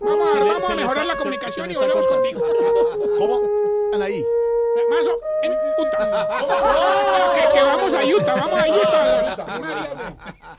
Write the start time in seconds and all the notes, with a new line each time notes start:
0.01 G#4
0.55 C#5
1.74 C5
2.35 A#4
2.91 G#4
4.08 A#4
5.22 D#5
6.41 C#5
7.88 C5
8.14 D5
8.45 D#5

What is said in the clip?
vamos, se a, le- vamos se a mejorar está- la se- comunicación se le y volvemos contigo. ¿Cómo? Están ahí. Más o- en Utah. que, que vamos a Utah, vamos a Utah.